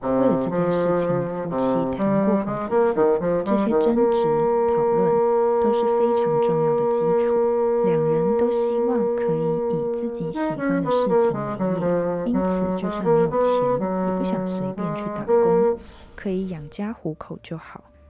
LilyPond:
\new Staff \with { instrumentName = "bassoon" } { \time 4/4 \tempo 4 = 122 c4 f2 c4 | g4 gis8 ais8 dis8 f8 g8 dis8 | ais1~ | ais1~ |
ais1~ | ais4 dis'8 cis'8 b8 ais8 gis8 fis8 | f4 fis4 gis8 ais8 b4 | fis2 gis4 ais4 | }